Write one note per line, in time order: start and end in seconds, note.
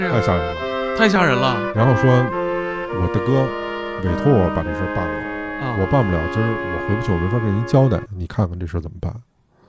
0.00 0.56 F3
0.00 0.58 A4
0.00 1.14 C5
0.00 0.54 F5
0.57 1.13 C4
0.57 1.43 G4
0.57 1.15 E5
1.13 1.71 G3
1.13 1.73 B4
1.13 1.74 D5
1.43 1.72 F4
1.74 2.30 C3
1.74 2.28 E4
1.74 2.31 G4
1.74 2.87 C5
2.28 2.88 F3
2.28 4.02 F4
2.28 2.88 A4
2.87 3.45 A#3
2.87 4.61 A#4
2.87 4.03 D5
3.45 4.03 G#3
4.02 4.61 G3
4.02 5.75 D#4
4.02 4.63 D#5
4.64 5.19 G#3
4.64 8.06 G#4
4.64 5.21 C5
5.19 5.74 G#2
5.19 8.06 C#5
5.74 8.05 C#3
5.74 8.06 F4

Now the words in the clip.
这太吓人了，太吓人了。然后说，我的哥委托我把这事儿办了，啊，我办不了，今儿我回不去，我没法给您交代，你看看这事儿怎么办？